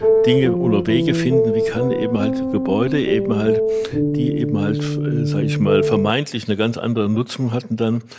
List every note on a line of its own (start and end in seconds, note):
0.00 0.42 A3
0.42 0.86 F3
0.87 1.29 E3
1.29 1.73 A3
1.75 2.18 B3
2.18 3.04 C4
3.04 3.45 G3
3.45 3.88 A3
3.92 5.64 D3
5.64 6.08 A3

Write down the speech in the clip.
Dinge oder Wege finden, wie kann eben halt Gebäude eben halt die eben halt, äh, sage ich mal, vermeintlich eine ganz andere Nutzung hatten dann,